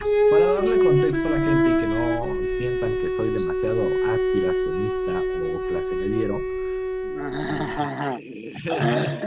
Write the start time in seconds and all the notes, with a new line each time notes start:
0.01 G#4
0.56 F#4
1.12 E4
2.21 F#4